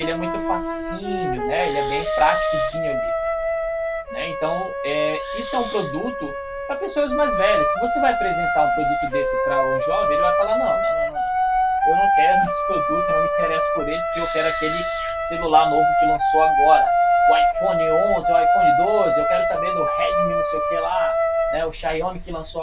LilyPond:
\new Staff \with { instrumentName = "flute" } { \time 4/4 \tempo 4 = 89 e'4. fis'8 gis'4 dis''4 | e''2 cis''2~ | cis''2~ cis''8 d''4 f''8~ | f''4. c''4 d''4 e''8~ |
e''8 fis''4 g''4 d''4.~ | d''8 e''2~ e''8 f''4 | g''4 f''4 e''4 f''4 | e''4 d''2 e''4 | }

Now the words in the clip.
ele é muito facinho, né? Ele é bem práticozinho ali. Né? Então, é, isso é um produto para pessoas mais velhas. Se você vai apresentar um produto desse para um jovem, ele vai falar: não, não, não, não, não. Eu não quero esse produto, eu não me interesso por ele, porque eu quero aquele celular novo que lançou agora. O iPhone 11, o iPhone 12, eu quero saber do Redmi, não sei o que lá, né? o Xiaomi que lançou